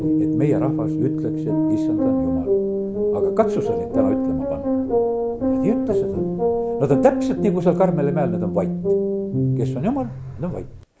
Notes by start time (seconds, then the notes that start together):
0.00 D#3
1.48 D#4
1.98 C4
2.45 G3
2.94 G#3
3.17 G3
3.41 G#3
3.65 A#3
3.92 C4
4.39 C#4
4.63 C4
4.89 A#3
5.40 C4
5.89 G3
6.15 F3
6.38 A#3
6.89 C4
7.36 F3
8.83 G3
9.32 C3